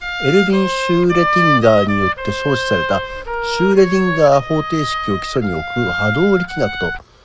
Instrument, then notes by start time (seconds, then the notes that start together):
oboe
0.00 F5
0.52 C5
1.09 D5
1.61 D#5
1.88 D5
2.16 C5
3.26 A#4
3.75 C#5
4.32 D#5
5.41 F5
6.47 F#5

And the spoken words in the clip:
エルヴィン・シューレティンガーによって創始されたシューレディンガー方程式を基礎に置く波動力学と、